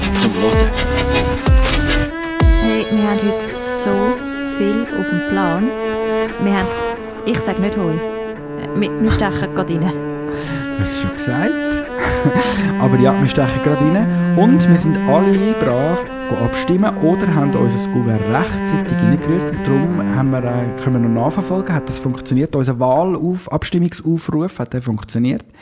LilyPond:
\new Staff \with { instrumentName = "cello" } { \time 4/4 \tempo 4 = 86 g8 a8 b4 c'8 d'8 e'4 | a4 b4 cis'4 d'4 | a4 ais4 a2 | d2. cis'4 |
d'4 b4 g4 c'4 | f4~ f16 g8. a8 b8 c'4 | g2 a8 g8 f8 d8 | g8 g,8 c2. | }